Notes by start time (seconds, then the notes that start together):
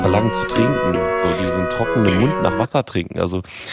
0.00 F#3 F#4 B4 A#5
0.26 A#4
0.48 B3 B4 D#5
0.92 A#3 C#5 E5
1.35 B3 B4 D#5
1.81 E3 G#4 C#5
2.22 F#3 F#4 A#4
2.46 E4